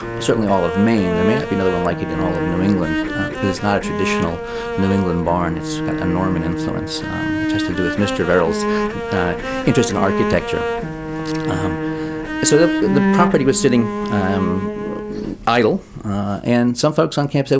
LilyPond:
\new Staff \with { instrumentName = "cello" } { \time 4/4 \tempo 4 = 126 ais,4 ais4 a4 ais4 | dis2 dis'8 d'8 c'8 ais8 | gis4 ais2 dis4~ | dis2~ dis8. dis'4~ dis'16~ |
dis'16 d'8 c'8 ais8 gis4 ais4 c'16~ | c'16 ais8 gis4 ais4 dis4~ dis16~ | dis4.~ dis16 dis'4~ dis'16 g4 | gis1 | }